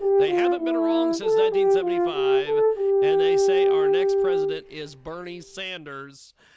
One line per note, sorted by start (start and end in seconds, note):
0.00 0.27 G4
0.27 0.57 F4
0.57 1.19 E4
1.21 1.51 A4
1.51 1.81 G4
1.81 2.12 F4
2.13 2.44 G4
2.45 2.76 A4
2.76 4.61 G4